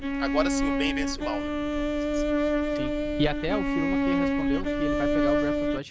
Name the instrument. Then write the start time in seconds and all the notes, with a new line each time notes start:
viola
0.00 C#4
1.20 D4
3.48 C#4
4.64 D4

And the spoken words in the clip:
agora sim o bem vence o mal, né? Então vai ser assim. Sim. E até o Firuma aqui respondeu que ele vai pegar o Breath of the Wild,